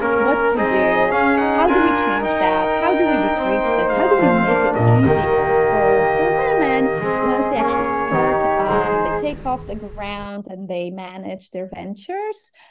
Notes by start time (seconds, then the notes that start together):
0.00 A#3 C#4 A#4
0.54 C4 D#4 G#4 D#5
1.09 C#4 F5
1.37 D#4 F#5
1.67 D4 F4 A#4 G#5
2.21 D#4 G5
3.07 D4
3.35 C4 C5
3.63 A#3
3.89 G#3 F5
4.20 F3 D4
4.33 C4
4.46 A#3 D4
4.72 A#2 A#4 D#5
5.05 D#3 A#3 G4
7.00 G#3 C4 G#4
7.55 A#3 C#4 C#5
8.10 D#3 D#4 G4
8.67 G#3 G#4 C5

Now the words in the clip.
what to do how do we change that? How do we decrease this? How do we make it easier for for women once they actually start um, they take off the ground and they manage their ventures?